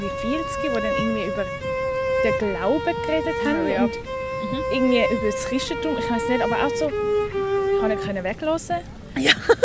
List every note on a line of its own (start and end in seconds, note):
0.00 1.60 C#5
1.60 2.40 C5
2.40 4.02 A#4
4.05 5.67 C5
5.67 6.88 A#4
6.90 7.30 G#4
7.32 8.13 G4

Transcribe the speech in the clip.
die 40, die dann irgendwie über den Glauben geredet haben Ja, ja. und irgendwie über das Christentum. Ich weiß nicht, aber auch so, ich konnte nicht weglassen. Ja.